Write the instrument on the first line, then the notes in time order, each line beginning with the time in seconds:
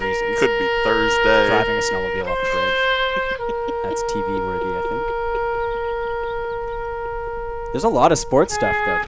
oboe
0.00 A#4
2.25 C5
3.38 A#4
8.49 G#4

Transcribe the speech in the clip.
reasons. Could be Thursday. Driving a snowmobile off a bridge. that's TV worthy, I think. There's a lot of sports stuff though to